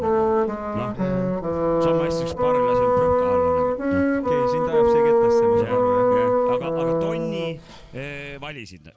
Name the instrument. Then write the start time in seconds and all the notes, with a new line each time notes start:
bassoon
0.00 A3
0.46 G#3
0.98 F#3
1.41 E3
2.35 B3
3.78 C#4
4.22 B3
4.70 A#3
5.67 B3
6.59 E3